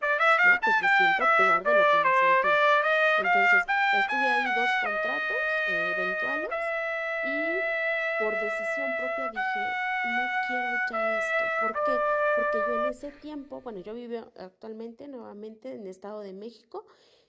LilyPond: \new Staff \with { instrumentName = "trumpet" } { \time 4/4 \tempo 4 = 148 d''8 e''8 f''8 a''8 g''4 e''4 | d''4 c''4 d''4 dis''4 | f''4 g''4 gis''4 fis''4 | dis''1 |
e''1~ | e''2. fis''4~ | fis''2. e''4~ | e''4 d''2. | }